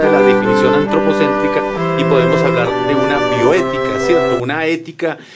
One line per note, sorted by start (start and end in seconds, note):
0.00 1.76 G3
0.00 0.44 B3
0.00 0.88 D4
0.00 0.43 G4
0.43 0.85 C4
0.43 0.87 A4
0.85 1.74 D4
0.85 4.40 G4
0.85 1.77 B4
1.75 2.64 E3
1.75 2.63 E4
1.75 2.64 C5
2.64 3.52 B2
2.64 3.55 D4
2.64 3.52 D5
3.53 4.40 C3
3.53 3.98 C4
3.53 4.40 E5
3.98 4.40 B3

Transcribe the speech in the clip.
de la definición antropocéntrica y podemos hablar de una bioética, ¿cierto? Una ética